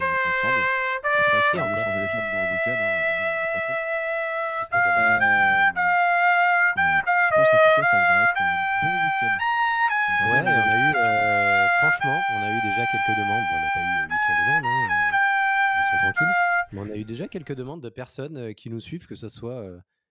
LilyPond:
\new Staff \with { instrumentName = "trumpet" } { \time 4/4 \tempo 4 = 115 c''2 d''4 e''4~ | e''1~ | e''4 f''4 g''4 f''4~ | f''4 g''8 f''8 dis''4 f''4 |
g''2 ais''4 gis''4 | g''4 f''2 g''4~ | g''2. gis''4 | ais''8 gis''8 g''2 f''4 | }